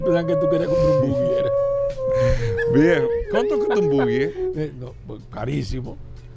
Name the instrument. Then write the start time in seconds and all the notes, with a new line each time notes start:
horn
0.00 C5
0.21 C#5
0.64 C5
1.08 C#5
1.95 C5
2.39 A#4
3.25 G#4
4.34 F#4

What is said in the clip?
Pensaban que tú querías comprar un buggy. Viejo. ¿Cuánto cuesta un buggy? eh? Eh, no, pues, carísimo.